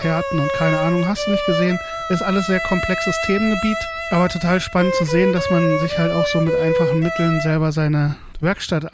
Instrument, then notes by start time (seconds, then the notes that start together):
violin
0.00 C#5
1.16 D5
1.68 E5
4.77 C5
5.07 B4
5.35 C#5
5.89 D5
6.45 B4
7.01 E5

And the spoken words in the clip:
härten und keine Ahnung, hast du nicht gesehen. Ist alles sehr komplexes Themengebiet. Aber total spannend zu sehen, dass man sich halt auch so mit einfachen Mitteln selber seine Werkstatt